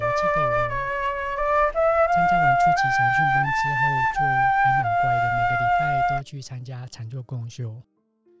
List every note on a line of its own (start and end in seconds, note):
0.00 0.69 D5
0.69 1.36 C#5
1.36 1.71 D5
1.74 2.07 E5
2.07 2.76 F5
2.76 3.43 G5
3.43 4.12 A5
4.14 4.83 G5
4.83 6.21 F5